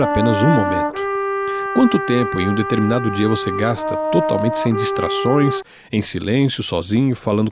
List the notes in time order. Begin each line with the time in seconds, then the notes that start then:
0.00 D4
0.93 G4
3.76 D#4
4.70 G4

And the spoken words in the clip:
apenas um momento. Quanto tempo em um determinado dia você gasta totalmente sem distrações, em silêncio, sozinho, falando